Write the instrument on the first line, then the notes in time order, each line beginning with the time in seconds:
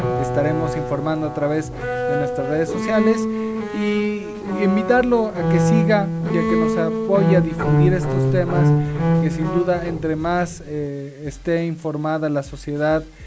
double bass
0.00 B2
1.79 B3
2.73 A3
3.59 G#3
4.48 F#3
5.37 E3
6.28 A3
7.15 E3
7.63 D3
8.04 C3
8.52 D3
8.98 E3
9.42 F#3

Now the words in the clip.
estaremos informando a través de nuestras redes sociales y invitarlo a que siga y a que nos apoye a difundir estos temas que sin duda entre más eh, esté informada la sociedad,